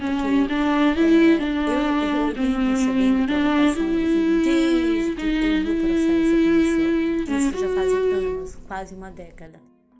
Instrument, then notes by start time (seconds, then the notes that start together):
viola
0.00 C#4
0.49 D4
0.95 E4
1.39 D4
2.35 C4
3.27 D4
3.75 E4
5.17 D#4
5.64 E4
7.27 C#4
7.53 F#4